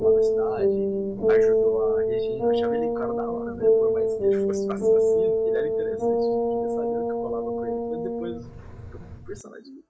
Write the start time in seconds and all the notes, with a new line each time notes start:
0.00 A3
0.57 G3
1.21 A3
2.38 A#3
3.60 A3
4.19 G3
4.80 A3
5.99 A#3